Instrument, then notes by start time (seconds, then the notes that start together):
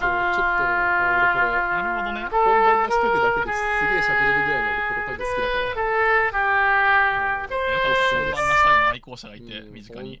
oboe
0.00 F4
2.31 A4
2.88 A#4
3.46 G#4
5.19 B4
5.75 A4
6.32 G4
7.50 C5
8.35 D5